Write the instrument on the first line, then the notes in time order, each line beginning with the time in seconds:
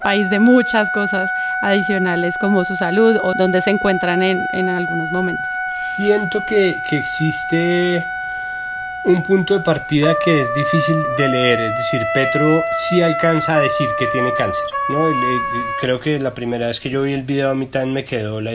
trumpet
0.00 F#5
10.02 D5
11.18 E5
13.53 D5
14.71 C#5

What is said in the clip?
país de muchas cosas adicionales como su salud o donde se encuentran en, en algunos momentos? Siento que, que existe un punto de partida que es difícil de leer, es decir, Petro sí alcanza a decir que tiene cáncer, ¿no? Creo que la primera vez que yo vi el video a mitad me quedó la